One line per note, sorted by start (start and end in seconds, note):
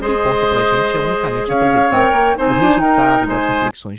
0.00 1.47 G#3
0.00 1.93 G#4
0.00 1.48 C5
0.00 1.47 D#5
1.47 1.89 C#4
1.47 2.37 C#5
1.47 1.92 F5
1.89 2.12 C4
1.89 2.36 A#4
1.89 2.37 G5
2.12 2.34 A#3
2.36 2.60 C4
2.36 3.71 D#4
2.36 2.81 C5
2.36 2.80 G#5
2.60 2.79 D4
2.79 3.24 D#4
2.79 3.26 A#4
2.79 3.25 G5
3.26 3.71 G#3
3.26 3.71 C5
3.26 3.71 G#5